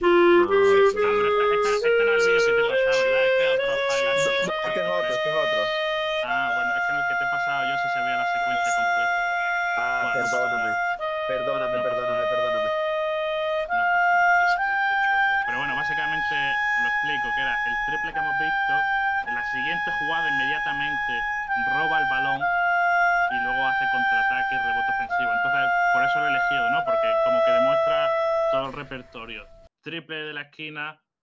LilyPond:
\new Staff \with { instrumentName = "clarinet" } { \time 4/4 \tempo 4 = 67 f'8 g'8 gis'4 ais'4 c''4 | cis''4 dis''2 f''4~ | f''1~ | f''16 dis''2. f''8.~ |
f''16 g''4 gis''2~ gis''8.~ | gis''16 g''4~ g''16 gis''2~ gis''8 | g''4 f''4 g''2 | f''2 e''2 | }